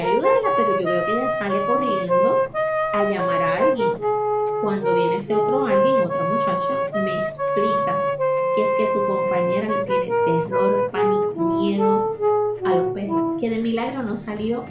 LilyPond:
\new Staff \with { instrumentName = "saxophone" } { \time 4/4 \tempo 4 = 143 ais'8 c''8 cis''4 dis''4. cis''8~ | cis''4 c''4 dis''4. cis''8~ | cis''8 c''8 ais'8 gis'2 ais'8~ | ais'8 gis'4 c''4 cis''4.~ |
cis''8 dis''4 cis''2 c''8~ | c''2. cis''8 b'8 | ais'4 b'4 gis'4 e'4 | a'4 gis'4 fis'4 e'4 | }